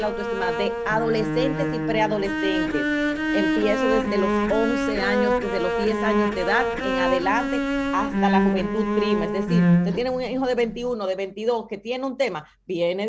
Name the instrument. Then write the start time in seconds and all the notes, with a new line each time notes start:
cello
0.00 A#3
0.90 D#3
2.25 D#4
2.71 D4
3.16 D#4
3.61 C4
4.04 G#3
4.50 C#4
4.98 B3
5.42 A#3
5.87 G#3
6.32 A#3
6.79 C4
7.21 C#4
8.12 G3
8.60 G#3
9.47 F3